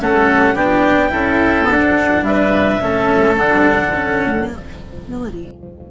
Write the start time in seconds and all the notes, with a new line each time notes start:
0.00 A3 C#4 A4 F#5
0.54 B3 D4 G4 G5
1.09 C#4 E4 A4
1.69 D4 F#5
2.22 G3 B4 E5
2.81 A3 C#4 A4
3.35 D3 D4 F#5
3.93 C#4